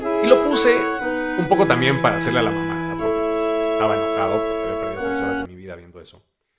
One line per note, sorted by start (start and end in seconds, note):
0.00 0.25 C#4
0.00 0.98 E4
0.00 0.50 G#4
0.00 0.50 E5
0.25 0.49 B3
0.49 0.98 A3
0.49 0.99 C#5
0.49 1.50 F#5
0.98 1.48 B3
0.98 1.48 D#4
0.98 2.97 B4
1.48 2.97 E3
1.48 4.96 E4
1.48 2.98 G#5
2.98 4.97 A3
2.98 5.46 C#5
2.98 4.95 E5
4.95 5.46 A#3
4.95 5.46 C#4
4.95 5.44 F#5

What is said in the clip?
Y lo puse un poco también para hacerle a la mamada, porque pues estaba enojado porque había perdido tres horas de mi vida viendo eso.